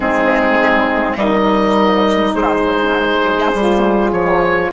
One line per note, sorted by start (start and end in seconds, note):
0.00 1.15 G#3
0.00 1.17 C4
0.00 1.17 D#4
0.00 1.16 G#4
1.15 2.33 G3
1.15 3.54 D#4
1.15 2.33 A#4
1.15 2.35 D#5
2.33 3.52 G#3
2.33 4.69 G#4
2.33 4.11 C5
3.53 4.12 G3
3.53 4.71 F4
4.12 4.71 F3
4.12 4.70 C#5